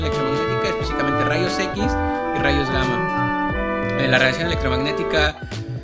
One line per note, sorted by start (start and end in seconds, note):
0.00 0.87 A3
0.00 1.75 A4
0.00 0.86 C#5
0.00 0.87 E5
0.87 1.74 D4
0.87 1.32 D5
0.87 1.76 F#5
1.32 1.76 C#5
1.74 2.63 B3
1.74 2.19 D4
1.74 4.42 D5
1.74 2.64 G5
2.20 2.64 E4
2.64 3.53 F#3
2.64 3.09 F#4
2.64 3.52 A5
3.09 3.52 D4
3.52 4.41 G3
3.52 4.40 B4
3.52 5.26 E5
4.41 5.26 A3
4.41 4.84 A4
4.41 5.26 C#5
4.84 5.26 G4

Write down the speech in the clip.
electromagnética, específicamente rayos X y rayos gamma. Eh, la radiación electromagnética,